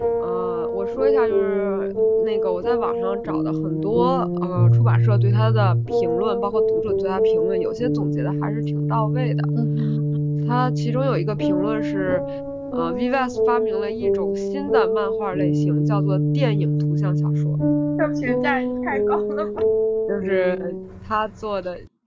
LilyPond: \new Staff \with { instrumentName = "tuba" } { \time 4/4 \tempo 4 = 92 ais4. a8 g4 a4 | ais4 dis4 f4 ais,4~ | ais,4 ais4 a8 g8 a4 | d1~ |
d4. d'4 cis'4 b8~ | b8 a4 g4 a4 d8~ | d2. d'4 | b4 gis4 a4 fis4 | }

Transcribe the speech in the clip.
呃，我说一下就是那个我在网上找的很多呃出版社对他的评论，包括读者对他评论，有些总结的还是挺到位的。嗯哼。他其中有一个评论是，呃，Vives 发明了一种新的漫画类型，叫做电影图像小说。这评价也太高了吧！就是他做的